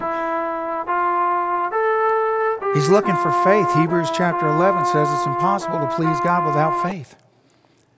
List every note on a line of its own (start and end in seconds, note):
0.00 0.86 E4
0.87 1.71 F4
1.71 2.58 A4
2.61 3.03 G4
3.03 3.87 F4
3.87 4.30 E4
4.30 5.60 F4
5.60 6.03 E4
6.03 6.89 F4